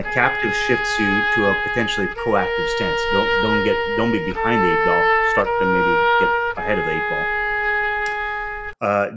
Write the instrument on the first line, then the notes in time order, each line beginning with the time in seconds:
oboe
0.03 G#4
2.15 A#4
4.35 A4
5.44 A#4
6.56 G#4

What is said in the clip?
a captive shifts you to a potentially proactive stance. Don't don't get don't be behind the eight ball. Start to maybe get ahead of the eight ball. Uh,